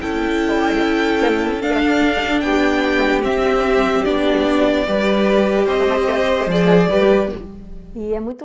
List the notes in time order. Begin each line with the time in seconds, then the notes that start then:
0.00 C#4 E4 A4 G5
1.61 D4 F5
2.40 B3 G4 G5
3.22 C4 E5
4.04 B3 D4 D5
4.87 G3 G4 B4
5.65 C4 C5 D#5
6.46 F3 G#4 D5
6.89 G3 G4 B4